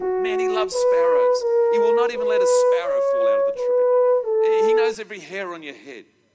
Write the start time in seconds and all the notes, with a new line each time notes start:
0.00 F#4
0.72 B4
1.40 A#4
2.13 B4
2.82 C#5
3.55 B4
4.23 A4